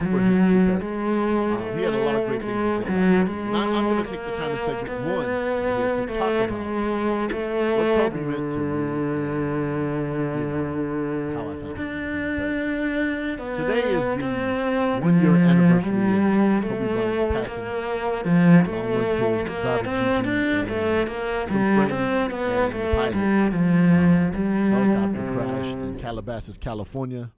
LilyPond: \new Staff \with { instrumentName = "cello" } { \time 4/4 \tempo 4 = 74 fis4 gis4 a4 gis8 fis8 | gis4 ais4 b4. a8 | gis4 a4 d2~ | d2~ d8 d'4.~ |
d'8 b4 c'4 f4 g8~ | g8 a4 ais4 f8 a4 | ais8 c'8 d'8 a8 ais8 g8 c'8 b8 | a8 g8 f4 g4 c4 | }